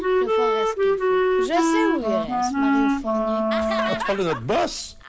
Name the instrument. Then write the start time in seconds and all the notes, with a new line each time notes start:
clarinet
0.00 F#4
0.25 A4
0.76 G4
0.97 F#4
1.52 E4
2.00 A3
2.27 B3
2.50 C#4
3.03 A3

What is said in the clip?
je ferai ce qu'il faut. Je sais où il reste, Mario Fournier. Ah, tu parles de notre boss?